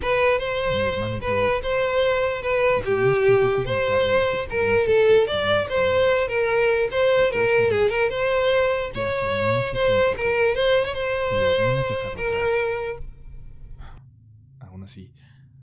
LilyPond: \new Staff \with { instrumentName = "violin" } { \time 4/4 \tempo 4 = 148 b'4 c''2 b'4 | c''2 b'4 g'4~ | g'4 c''2 ais'4 | a'4 d''4 c''4. ais'8~ |
ais'4 c''4 ais'4 gis'8 ais'8 | c''2 cis''2 | c''4 ais'4 c''8. cis''16 c''4~ | c''2 ais'2 | }